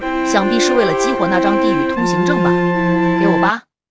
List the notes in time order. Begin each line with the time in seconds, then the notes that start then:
0.00 C4 E4 C5 G5
0.38 D4 F4
0.79 E4 G4
1.17 C4 E4
1.96 F3 F4 A5
2.74 E4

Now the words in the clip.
想必是为了激活那张地狱通行证吧？给我吧，